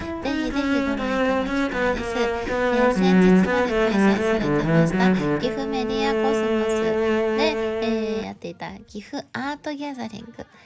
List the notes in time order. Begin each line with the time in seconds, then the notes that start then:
0.00 E4
0.25 D#4
0.51 C#4
0.97 C4
1.46 C#4
1.72 B3
1.98 A#3
2.48 B3
2.95 F#3
3.45 B3
3.69 A3
3.91 G3
4.16 A3
4.42 D3
4.64 E3
4.92 F#3
5.18 D3
5.41 A3